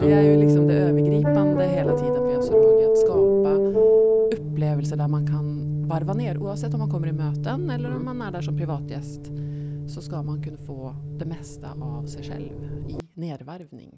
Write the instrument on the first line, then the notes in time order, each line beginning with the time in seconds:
tuba
0.00 D3
1.23 D4
1.54 C#4
1.86 B3
2.50 A3
3.12 G3
3.73 A3
4.33 D3